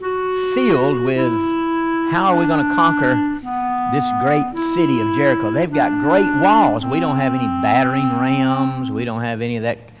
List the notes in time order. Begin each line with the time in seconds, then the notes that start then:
0.00 F#4
1.13 E4
2.27 D4
3.42 B3
4.53 E4
5.69 D4
6.79 C4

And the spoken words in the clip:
filled with how are we going to conquer this great city of Jericho. They've got great walls. We don't have any battering rams. We don't have any of that